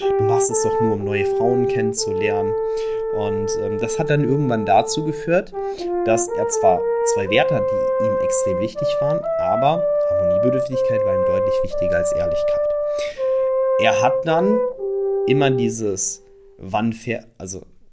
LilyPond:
\new Staff \with { instrumentName = "horn" } { \time 4/4 \tempo 4 = 122 g'4 a'4 g'2 | a'1~ | a'2.~ a'16 g'8 f'16~ | f'8. ais'8 a'8 ais'4 c''4~ c''16~ |
c''4.~ c''16 d''4 e''4 d''16~ | d''4.~ d''16 c''2 d''16~ | d''2~ d''8. c''4~ c''16~ | c''4 b'4 g'2 | }